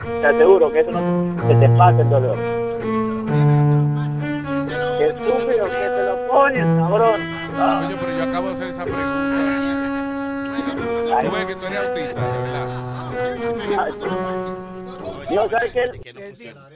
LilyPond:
\new Staff \with { instrumentName = "double bass" } { \time 4/4 \tempo 4 = 128 ais2 f4 ais,4~ | ais,4 ais4 a4 d4~ | d4 d'8 cis'8 b4 ais4 | b2 e4 e'4 |
cis'4 c'2 cis'4~ | cis'2. ais4 | fis4 b4 b,2 | b8 ais8 gis4 fis2 | }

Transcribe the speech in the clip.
te aseguro que eso no te, que te pasa el dolor. Qué estúpido que te lo pones, cabrón. Ah. Coño, pero yo acabo de hacer esa pregunta. Tú ves que tú eres autista, de verdad. No, ¿sabes qué?